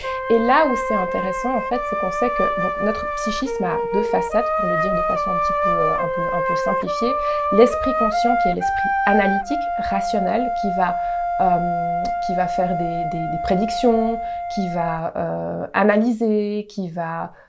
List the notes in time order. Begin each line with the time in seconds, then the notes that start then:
0.02 C5
1.71 D5
3.45 A#4
4.29 D#5
5.15 D5
5.98 C5
6.85 D5
7.69 D#5
8.11 F5
8.59 G5
9.42 F5